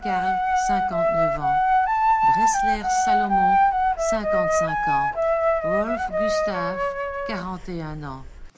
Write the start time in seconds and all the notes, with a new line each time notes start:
0.00 F#5
0.90 E5
1.40 F#5
1.85 A5
2.53 G5
2.81 F#5
3.28 G5
3.71 F#5
3.96 E5
4.21 D#5
4.67 G#5
5.14 E5
5.61 D#5
5.85 E5
5.97 F#5
6.10 D#5
6.52 C#5